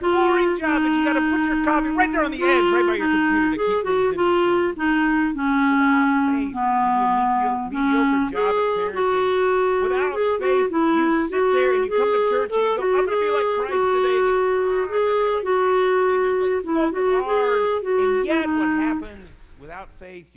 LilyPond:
\new Staff \with { instrumentName = "clarinet" } { \time 4/4 \tempo 4 = 101 f'4 dis'2. | f'4 dis'4 gis'8 fis'8 f'4 | dis'4 cis'2 b4~ | b4 cis'4 gis'4 fis'4~ |
fis'4 gis'8 fis'8 e'4 fis'4 | gis'4 a'8 fis'8 gis'4 fis'4~ | fis'4 gis'4 fis'2 | e'8 fis'8 gis'4 fis'8. e'16 dis'4 | }